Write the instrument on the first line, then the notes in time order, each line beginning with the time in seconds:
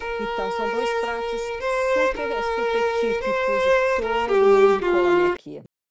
violin
0.00 A#4
1.60 C5
2.15 A#4
3.21 C5
4.02 A#4
4.28 G4
4.82 F4